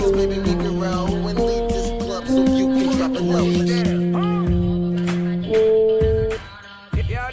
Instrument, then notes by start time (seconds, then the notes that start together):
tuba
0.00 G3
0.44 F3
1.35 A#3
2.27 C4
3.18 F3
5.48 A3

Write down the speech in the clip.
cause baby we can roll and leave this club so you can drop it low. Yo,